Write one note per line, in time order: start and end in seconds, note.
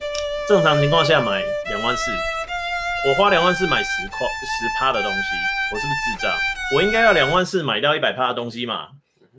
0.00 1.64 D5
1.64 2.47 E5
2.48 3.25 F5
3.25 4.08 G5
4.11 4.93 A5
4.93 5.74 G5
5.74 6.15 A5
6.19 6.55 G5
6.55 7.37 F#5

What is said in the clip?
正常情况下买两万四，我花两万四买十块十趴的东西，我是不是智障？我应该要两万四买到一百趴的东西嘛？